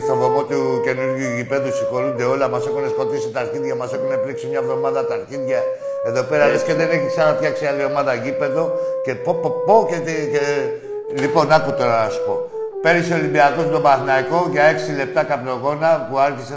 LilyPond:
\new Staff \with { instrumentName = "horn" } { \time 4/4 \tempo 4 = 125 a'4 ais'4 c''8 d''8 cis''4 | d''8 ais'8 a'2 ais'4 | c''4 ais'2 c''4 | cis''4 c''2. |
d''4 c''2 b'4~ | b'4 a'4. gis'8 a'4 | cis''4 b'4 a'8 g'8 fis'4 | b'4 fis'2. | }